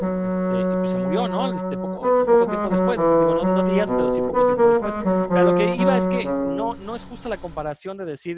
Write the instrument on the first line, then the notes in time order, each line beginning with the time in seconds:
bassoon
0.00 F#3
2.01 B3
2.26 A#3
2.45 G#3
2.69 F#3
2.96 E3
3.41 F#3
3.85 B2
4.33 B3
4.56 A#3
4.80 G#3
5.03 F#3
5.29 F3
5.77 F#3
6.22 C#3